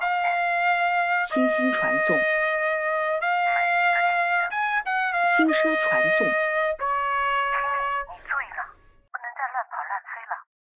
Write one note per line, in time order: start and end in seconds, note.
0.00 1.29 F5
1.30 3.21 D#5
3.21 4.50 F5
4.50 4.82 G#5
4.85 5.13 F#5
5.13 5.45 F5
5.48 6.77 D#5
6.79 8.08 C#5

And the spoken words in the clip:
仙。星星传送。美的你。星奢传送。青丽，你注意了，不能再乱跑乱飞了。